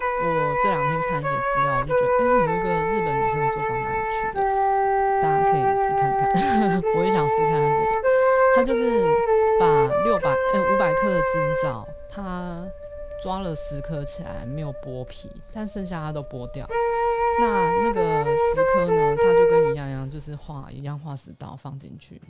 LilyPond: \new Staff \with { instrumentName = "flute" } { \time 4/4 \tempo 4 = 97 b'2 cis''4 b'4 | a'2. g'4~ | g'2. a'4~ | a'4 c''4 ais'4 a'4 |
d''8 c''2~ c''8 d''4~ | d''1~ | d''2. ais'4~ | ais'4 a'8 ais'8 c''8 a'8 ais'4 | }